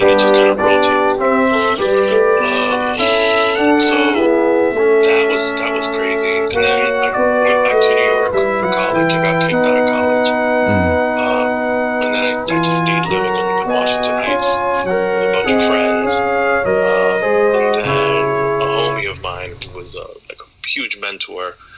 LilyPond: <<
  \new Staff \with { instrumentName = "trumpet" } { \time 4/4 \tempo 4 = 101 g'4 d''4 e''4 d''4~ | d''4 e''4 fis''4 e''4~ | e''2. fis''4 | d''4 dis''4 e''8 fis''8 g''4 |
fis''1~ | fis''4 gis''4 ais''4 gis''4~ | gis''4 fis''2 f''4 | dis''2 cis''2 | }
  \new Staff \with { instrumentName = "horn" } { \time 4/4 d'4 g'4. a'8 b'4~ | b'4 a'2 gis'4 | a'2. cis''4 | b'1~ |
b'1~ | b'2 ais'4 dis''4 | cis''2 dis''4 cis''4~ | cis''4 c''4 gis'2 | }
  \new Staff \with { instrumentName = "trombone" } { \time 4/4 b4 d'4 c'4 g'4~ | g'8 fis'8 e'4 d'8 cis'8 b4 | cis'2. fis'4~ | fis'2 e'2 |
dis'1~ | dis'4 f'4 fis'2 | f'4 ais'4 gis'2 | ais'4 gis'8 fis'8 e'2 | }
  \new Staff \with { instrumentName = "tuba" } { \time 4/4 g4 b4 c'4 g8 a8 | b4 cis'4 d'4 e'4 | a2. ais4 | b4 a4 g8 fis8 e4 |
b1~ | b4 e4 fis4 b4 | cis'4 fis4 c'4 cis'4 | fis4 gis4 cis2 | }
>>